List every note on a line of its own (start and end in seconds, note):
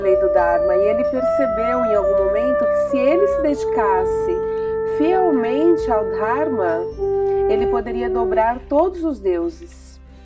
0.00 1.16 D5
1.16 2.02 E5
2.02 2.89 D5
2.89 3.47 C#5
3.47 6.97 A4
6.97 7.84 G4
7.85 8.43 F#4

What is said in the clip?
lei do Dharma e ele percebeu em algum momento que se ele se dedicasse fielmente ao Dharma, ele poderia dobrar todos os deuses.